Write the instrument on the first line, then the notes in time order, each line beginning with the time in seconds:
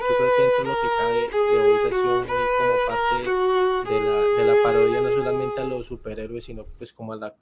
violin
0.00 B4
0.64 A#4
1.31 G#4
1.91 F#4
2.28 B4
2.89 A#4
3.25 F#4
3.84 G#4